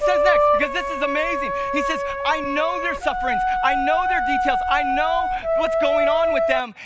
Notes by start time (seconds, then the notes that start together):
0.00 D5
0.59 C#5
2.99 F#5
5.42 E5